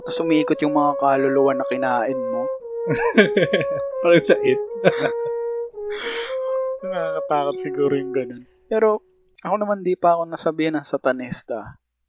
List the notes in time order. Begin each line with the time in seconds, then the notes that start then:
0.00 B4
0.52 C#5
2.08 C5
2.60 A#4
3.13 G#4
3.38 C#5
3.90 C5
4.15 G#4
4.67 A#4
5.73 G#4
6.02 A#4
6.26 C5
6.78 C#5
7.31 F#4